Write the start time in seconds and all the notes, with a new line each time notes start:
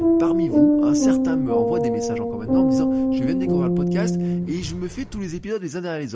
0.00 E4
0.52 D4
0.99 C4
1.48 A#3
2.47 C4
3.45 F3